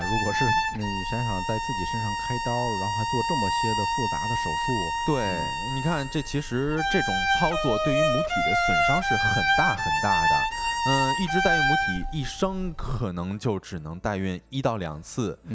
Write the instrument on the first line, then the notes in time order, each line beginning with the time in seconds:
violin
0.00 A5
0.80 A#5
6.77 G5
7.51 D#5
8.29 F5
9.01 G5
9.77 A5
10.51 A#5
11.27 G5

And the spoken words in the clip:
如果是你想想在自己身上开刀，然后还做这么些的复杂的手术，对，你看这其实这种操作对于母体的损伤是很大很大的。嗯，一只代孕母体一生可能就只能代孕一到两次，